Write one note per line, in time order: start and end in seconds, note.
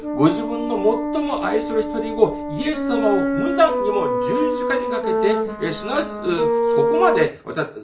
0.00 2.71 D4
2.71 3.62 C#4
3.65 5.01 B3
5.01 5.45 A3
5.45 6.36 G#3
6.36 7.26 A#3